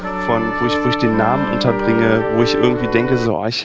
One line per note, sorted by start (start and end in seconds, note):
0.00 0.55 F#3
0.00 3.27 D4
0.00 1.65 A4
0.00 1.11 D5
0.56 1.10 D3
1.10 2.17 G3
1.10 1.64 C5
1.64 2.74 G4
1.64 2.18 A#4
2.17 3.27 D3
2.17 2.73 A4
2.74 3.27 F#4
2.74 3.27 B4